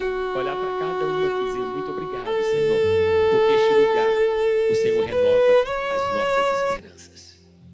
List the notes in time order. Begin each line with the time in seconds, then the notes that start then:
0.00 F#4
2.25 A4
5.11 B4
5.66 C#5